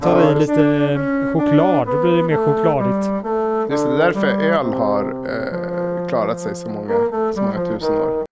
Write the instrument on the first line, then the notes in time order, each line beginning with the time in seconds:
bassoon
0.00 D3
0.46 D4
0.93 C#4
1.37 D4
1.85 B3
2.29 A3
2.78 G3
3.22 A3
3.68 D3
4.13 G3
4.59 C3
5.50 F3
6.87 A#3
7.10 A3
7.35 G3
7.54 F3
7.80 D#3